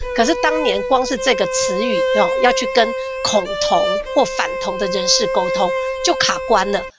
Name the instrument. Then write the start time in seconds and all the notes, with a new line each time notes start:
violin
0.02 B4
1.16 C5
3.45 D5
4.04 C5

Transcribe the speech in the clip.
可是当年光是这个词语哦要去跟恐同或反同的人士沟通，就卡关了。